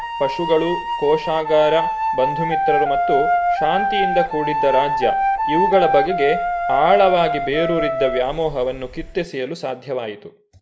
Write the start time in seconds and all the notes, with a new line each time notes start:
0.00 A#5
1.44 A5
2.50 G5
2.85 F5
3.55 G5
4.29 A5
5.01 G5
5.37 A5
5.71 G5
6.07 F5
7.52 E5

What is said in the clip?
ಪಶುಗಳು, ಕೋಶಾಗಾರ, ಬಂಧುಮಿತ್ರರು ಮತ್ತು ಶಾಂತಿಯಿಂದ ಕೂಡಿದ್ದ ರಾಜ್ಯ ಇವುಗಳ ಬಗೆಗೆ ಆಳವಾಗಿ ಬೇರೂರಿದ್ದ ವ್ಯಾಮೋಹವನ್ನು ಕಿತ್ತೆಸೆಯಲು ಸಾಧ್ಯವಾಯಿತು.